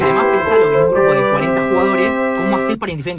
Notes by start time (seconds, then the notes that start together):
0.00 C4 E4 G4 C5
0.20 B3
0.44 A3 A4
0.71 C5
0.94 G3 G4 D5
1.16 B4
1.37 C4 C5 E5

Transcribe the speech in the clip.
Y además pensalo que en un grupo de 40 jugadores, ¿cómo haces para identificar en